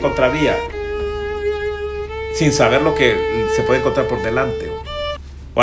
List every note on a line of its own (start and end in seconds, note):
0.00 0.69 A#4
0.71 2.08 G#4
2.08 4.84 A4
4.85 5.17 D5